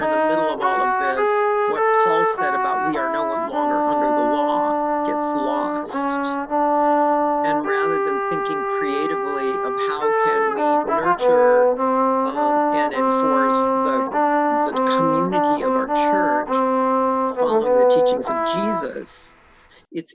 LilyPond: \new Staff \with { instrumentName = "trombone" } { \time 4/4 \tempo 4 = 102 dis'4 fis'4 gis'4 a'4 | fis'4 e'4 d'2~ | d'2 cis'4 d'4~ | d'4 g'2.~ |
g'4 a'4 d'8 e'16 f'16 b4 | c'4 d'4 c'2 | d'4 c'4 d'8 c'8 d'4 | c'4. b16 a16 b4 e'4 | }